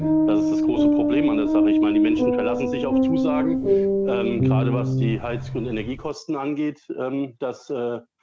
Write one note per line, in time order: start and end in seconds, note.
0.00 0.72 D#4
0.75 1.44 D4
1.44 2.16 D#4
2.19 2.89 B3
2.89 3.61 C4
3.64 4.36 G3
4.39 5.11 C3